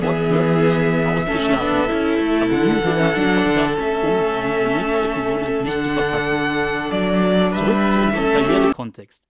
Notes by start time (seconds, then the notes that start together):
0.00 E3 B3 G#4 E5
1.26 A3 C#4 A4
1.58 B3 D4
1.87 C#4 E4
2.19 A3
2.51 D3 F#5
2.83 E3 D4
2.96 C#4
3.15 F#3 D4
3.46 D3
3.76 A3 C#4 E5
5.64 D3 D4 F#5
6.91 F#3 D5
7.50 G3 B4 E5
8.13 A3 C#4 A4
8.46 G4